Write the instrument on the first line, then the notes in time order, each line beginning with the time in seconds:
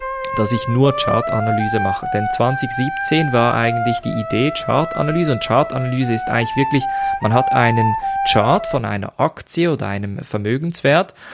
flute
0.00 C5
0.82 D5
1.21 E5
1.40 F5
1.58 G5
2.00 F#5
2.42 G5
3.60 F5
4.01 E5
6.00 F#5
6.39 A5
6.79 G5
7.20 A#5
7.31 G5
7.60 A5
8.01 G5
8.39 F5
8.58 E5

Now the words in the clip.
dass ich nur Chartanalyse mache. Denn 2017 war eigentlich die Idee Chartanalyse und Chartanalyse ist eigentlich wirklich, man hat einen Chart von einer Aktie oder einem Vermögenswert